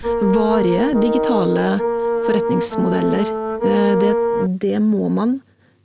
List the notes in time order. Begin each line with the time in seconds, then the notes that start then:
0.02 A#3
0.92 D#3
1.77 A#3
2.70 A3
3.59 A#3